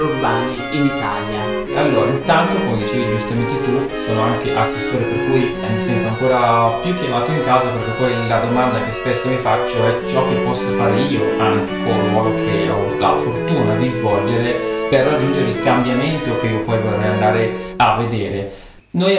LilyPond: <<
  \new Staff \with { instrumentName = "violin" } { \time 4/4 \tempo 4 = 108 dis''4 f''4 dis''4 cis''4 | dis''4 c''4 ais'8 gis'8 dis''4 | f''8 fis''8 gis''4 ais''8 gis''8 fis''4 | dis''4 e''4 fis''4 e''4~ |
e''4 d''4 cis''4 b'4 | a'4 d''4 cis''4 b'4~ | b'2 cis''4 dis''4 | e''4 dis''4 cis''2 | }
  \new Staff \with { instrumentName = "violin" } { \time 4/4 ais'8 c''8 cis''4. c''8 gis'4 | ais'4 gis'4 g'4 gis'4~ | gis'4 cis''2. | b'2 cis''4 b'4 |
cis''4 b'4 a'4 g'4 | e'4 fis'8 gis'8 a'2 | gis'4 b'4 a'2 | b'8 cis''8 b'4 ais'2 | }
  \new Staff \with { instrumentName = "viola" } { \time 4/4 g'4 gis'4. fis'8 f'4 | dis'2 cis'4 dis'4 | cis'8 dis'8 f'4 fis'8 f'8 fis'4~ | fis'2. b4 |
fis'2. d'4 | cis'4 d'4 e'4 fis'4 | e'2. fis'4 | e'8 cis'8 dis'8 e'8 fis'2 | }
  \new Staff \with { instrumentName = "cello" } { \time 4/4 dis'4 cis'4 gis4 cis4 | g4 gis4 ais4 c'4 | cis'4 cis4 fis4 ais4 | b2 ais4 gis4 |
ais4 b4 fis4 g4 | a8 g8 fis4 e4 d4 | e4 gis4 a4 gis8 fis8 | gis8 ais8 b4 fis2 | }
>>